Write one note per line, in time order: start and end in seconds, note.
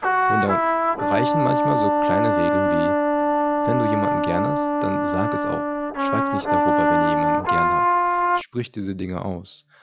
0.03 0.48 F#4
0.48 0.97 E4
0.99 5.94 D4
5.94 6.44 C#4
6.44 7.43 D4
7.46 8.41 F4